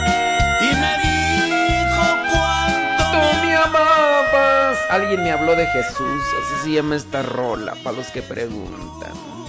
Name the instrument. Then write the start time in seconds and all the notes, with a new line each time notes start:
trumpet
0.00 F5
0.73 G5
1.49 F5
2.23 G5
3.70 D#5
5.16 F5
5.94 C#5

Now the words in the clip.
y me dijo cuánto Tú me amabas. Alguien me habló de Jesús. Así se llama esta rola, para los que preguntan.